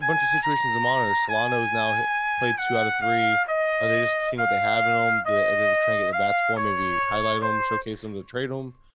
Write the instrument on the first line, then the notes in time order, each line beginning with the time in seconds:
trumpet
0.00 G#5
0.42 A#5
1.28 G#5
2.58 F#5
3.02 F5
3.47 D#5
4.37 F5
5.25 D#5
6.12 F5
6.56 C#5
7.42 C5